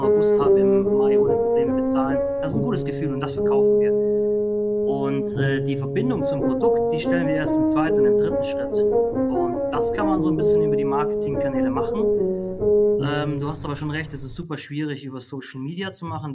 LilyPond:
\new Staff \with { instrumentName = "tuba" } { \time 4/4 \tempo 4 = 143 gis4 g4 gis4 ais4 | c'4 cis'4 cis2 | gis1~ | gis8. cis2 cis'8 c'8 ais16~ |
ais8. c'8 cis'8 dis'4 gis4 cis'16~ | cis'8. gis8 ais8 c'8 f'8 cis'8 ais8 dis'16~ | dis'16 dis8 gis2~ gis16 cis'8 c'8 | ais8 gis8 fis4 gis4 cis4 | }